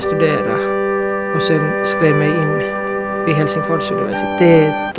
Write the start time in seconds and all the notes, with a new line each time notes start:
0.00 G3 G4 B4 D5
4.11 D4 G5